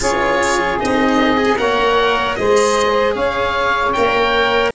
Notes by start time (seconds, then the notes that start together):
0.00 C#4 F4 G#4 C#5
0.79 C4 D#4 D#5
1.37 G#4
1.57 A#3 A#4 C#5 F#5
2.35 G#3 G#4 C5 D#5
3.13 C#4 C#5 F5
3.92 A#3 A#4 G5